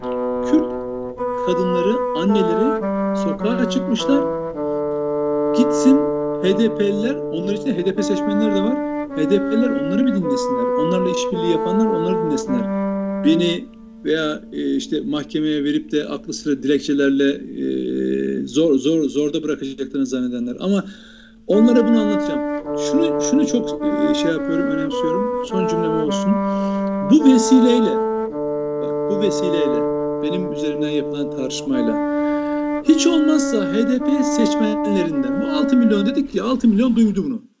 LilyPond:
\new Staff \with { instrumentName = "bassoon" } { \time 4/4 \tempo 4 = 53 b,4 b4 a8 g8 fis8 e8 | d2. d'4 | cis'4 b4 a4 g4 | a1~ |
a2. d'4 | d4 d'8 cis'8 b8 a8 g4 | a4 d2. | d'4 cis'4 d'4 cis'4 | }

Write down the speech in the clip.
Kürt kadınları, anneleri sokağa çıkmışlar. Gitsin HDP'liler, onlar için HDP seçmenleri de var. HDP'ler onları bir dinlesinler. Onlarla işbirliği yapanlar onları dinlesinler. Beni veya e, işte mahkemeye verip de aklı sıra dilekçelerle e, zor zor zorda bırakacaklarını zannedenler. Ama onlara bunu anlatacağım. Şunu şunu çok e, şey yapıyorum, önemsiyorum. Son cümlem olsun. Bu vesileyle bak bu vesileyle benim üzerimden yapılan tartışmayla hiç olmazsa HDP seçmenlerinden bu 6 milyon dedik ya 6 milyon duydu bunu.